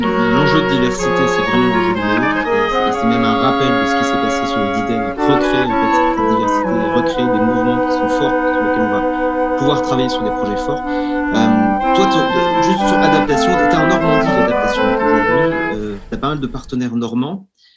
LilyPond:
<<
  \new Staff \with { instrumentName = "flute" } { \time 4/4 \tempo 4 = 122 cis''2 gis''4 ais''4 | gis''4. fis''8 f''2~ | f''2~ f''8 fis''8 gis''8 a''8~ | a''8 b''4 gis''4 fis''4.~ |
fis''1~ | fis''2. g''4~ | g''4 a''4 g''4 f''4 | e''4 d''4 c''4 b'4 | }
  \new Staff \with { instrumentName = "oboe" } { \time 4/4 ais'2 cis''2 | c''8 d''16 c''16 dis''4 cis''2~ | cis''2~ cis''8 a'8 b'8 cis''8~ | cis''8 b'2.~ b'8~ |
b'1~ | b'1 | c''2 b'4 a'4 | g'8 c''8 a'8 b'4 a'4 gis'8 | }
  \new Staff \with { instrumentName = "clarinet" } { \time 4/4 fis'2 gis'4 fis'8 f'8 | dis'4 gis'2.~ | gis'2~ gis'8 fis'4 e'8~ | e'4 dis'8 e'4 dis'4.~ |
dis'1~ | dis'2 d'2 | e'4 f'8 e'8 d'4 c'8 d'8 | e'8 c'4 b8 c'8 d'8 e'4 | }
  \new Staff \with { instrumentName = "bassoon" } { \time 4/4 fis2 f4 fis4 | gis4 ais8 c'8 cis'2~ | cis'2~ cis'8 d'4 cis'8 | b8 a8 gis8 fis8 e8 b4.~ |
b1~ | b2. g4 | c'4 f4 g4 a8 b8 | c'8 a8 fis8 gis8 a4 e4 | }
>>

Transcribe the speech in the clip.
l'enjeu de diversité, c'est vraiment l'enjeu de mots, et c'est même un rappel de ce qui s'est passé sur le DIDEN, donc recréer en fait cette diversité et recréer des mouvements qui sont forts, sur lesquels on va pouvoir travailler sur des projets forts. Euh, toi, juste sur adaptation, tu es en Normandie, adaptation aujourd'hui. Euh, tu as pas mal de partenaires normands.